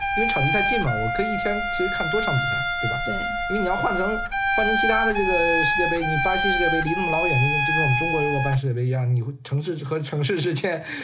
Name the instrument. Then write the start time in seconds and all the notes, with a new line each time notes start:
oboe
0.00 G5
0.86 F5
4.31 G5
5.14 G#5
6.00 G5
6.85 G#5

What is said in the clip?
因为场地太近嘛，我可以一天其实看多场比赛，对吧？对，因为你要换成换成其他的这个世界杯，你巴西世界杯离那么老远，就跟就跟我们中国如果办世界杯一样，你会城市和城市之间